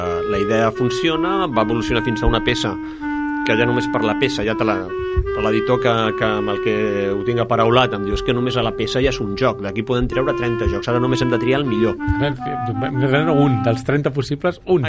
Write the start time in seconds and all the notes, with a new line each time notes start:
0.00 G#4
0.71 F#4
1.08 E4
1.48 D#4
2.97 D4
4.47 E4
4.84 F#4
5.23 G4
5.99 F#4
7.48 G4
10.09 F4
10.88 E4
11.62 F4
11.96 D4
12.37 B3
12.72 C4
12.91 D4
13.08 C4